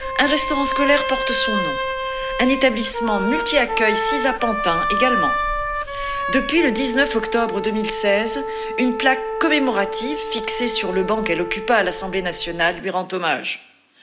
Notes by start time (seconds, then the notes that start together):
0.00 C5
2.93 A#4
3.67 A4
4.39 D5
5.85 C#5
6.56 A4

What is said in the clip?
un restaurant scolaire porte son nom. Un établissement multi-accueil Pantin également. Depuis le 19 octobre 2016, une plaque commémorative fixée sur le banc qu'elle occupa à l'Assemblée nationale lui rend hommage.